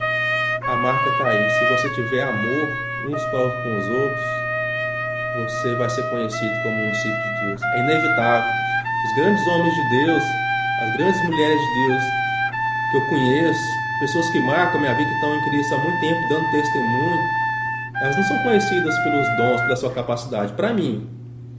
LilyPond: \new Staff \with { instrumentName = "trumpet" } { \time 4/4 \tempo 4 = 97 dis''4 cis''4 dis''4 cis''4~ | cis''4 dis''2.~ | dis''2~ dis''16 e''4.~ e''16~ | e''16 f''4 g''4 a''4.~ a''16~ |
a''16 g''4. a''8 ais''4 g''8.~ | g''16 a''2.~ a''8.~ | a''1~ | a''4 g''4. f''4. | }